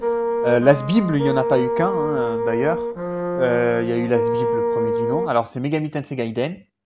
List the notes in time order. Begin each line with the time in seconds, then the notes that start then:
0.00 A#3
0.59 G#3
1.18 A#3
2.95 F3
4.12 A#3